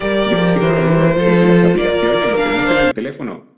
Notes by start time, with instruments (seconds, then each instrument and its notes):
0.00 cello G3, viola G4, violin A#4 D5
0.31 cello F3
0.60 cello E3, violin C5
1.15 cello F3, viola F4, violin A4
1.76 cello A#3, violin A#4 D5
2.36 viola D4, violin F5
2.65 violin C5